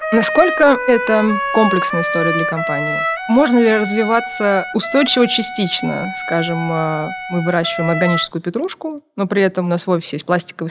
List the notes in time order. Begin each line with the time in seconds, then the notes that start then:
0.00 D#5
0.64 B4
1.27 C#5
1.89 D5
2.56 E5
3.16 F#5
4.81 E5
5.06 F#5
7.62 E5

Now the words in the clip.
Насколько это комплексная история для компании? Можно ли развиваться устойчиво частично? Скажем, э, мы выращиваем органическую петрушку, но при этом у нас в офисе есть пластиковые